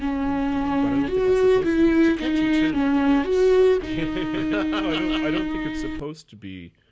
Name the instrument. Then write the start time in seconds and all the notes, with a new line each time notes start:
viola
0.00 C#4
1.08 F#4
1.63 E4
2.19 D#4
2.73 C#4
3.24 F#4
3.82 D#4